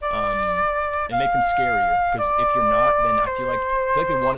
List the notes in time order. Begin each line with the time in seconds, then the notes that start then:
0.00 D5
1.10 F5
2.18 D5
3.25 C5